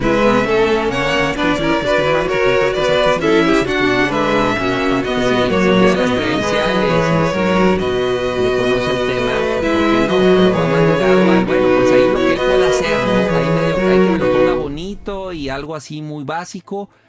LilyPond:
<<
  \new Staff \with { instrumentName = "violin" } { \time 4/4 \tempo 4 = 131 e''2 fis''4 d''4~ | d''4 cis''4 d''4 e''4 | fis''4 e''2 dis''4 | cis''4 dis''2 cis''4~ |
cis''4 dis''2.~ | dis''4 e''4 dis''4 cis''4~ | cis''4 b'4. cis''8 dis''4 | e''8 dis''8 cis''2 b'4 | }
  \new Staff \with { instrumentName = "violin" } { \time 4/4 b'4 a'4 cis''4 b'8 ais'8 | b'4 ais'4 b'4 a'8 g'8 | fis'4 b'4 fis'2~ | fis'2 b'2 |
ais'4 b'2.~ | b'1 | ais'4 fis'2 b'4~ | b'2 ais'4 fis'4 | }
  \new Staff \with { instrumentName = "viola" } { \time 4/4 e'8 b8 cis'2 d'8 e'8 | fis'2. e'4 | d'2 cis'4 b4 | ais4 b8 dis'8 gis'2 |
fis'1~ | fis'4 e'4 fis'4 gis'4 | fis'8 e'8 dis'4. e'8 fis'4 | gis'2 fis'8. e'16 dis'4 | }
  \new Staff \with { instrumentName = "cello" } { \time 4/4 gis4 a4 ais4 b8 cis'8 | d'8 e'8 fis'4 b4 cis'4 | d'4 gis4 ais4 b4 | fis4 b8 ais8 gis8 fis8 e4 |
fis4 b,2. | a4 gis4 fis4 e4 | fis4 b,2 b8 ais8 | gis8 fis8 e4 fis4 b,4 | }
>>